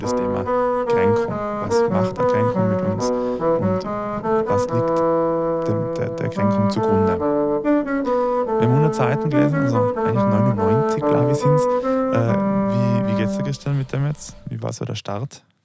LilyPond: \new Staff \with { instrumentName = "bassoon" } { \time 4/4 \tempo 4 = 142 b,4 b4 ais4 gis4 | ais8 fis8 b4 fis4 b,4 | e8 fis8 gis4 a8 b8 e4~ | e2. g4 |
a4 d4 d'8 cis'8 b4 | a2 d'8 cis'8 b8 a8 | g4 a4 d4 b4 | c'4 g2. | }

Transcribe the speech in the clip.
das Thema Kränkung. Was macht Erkränkung mit uns und was liegt dem, der, der Kränkung zugrunde? Wir haben 100 Seiten gelesen, also eigentlich 99, glaube ich, sind es. Äh, wie wie geht es dir, Christian, mit dem jetzt? Wie war so der Start?